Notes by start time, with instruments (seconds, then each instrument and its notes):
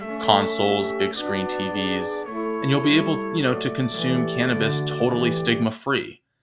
0.00 double bass A3, saxophone C#4, horn A4, trumpet E5
0.57 horn G4
1.15 double bass B3, saxophone D4, horn F#4, trumpet D5
1.71 horn G#4
2.25 double bass A3, saxophone E4, horn A4, trumpet C#5
2.87 double bass G3
3.38 double bass F#3, saxophone A3, trumpet D5
3.97 double bass E3, horn G4
4.55 double bass D3, horn F#4
5.09 double bass E3, horn G4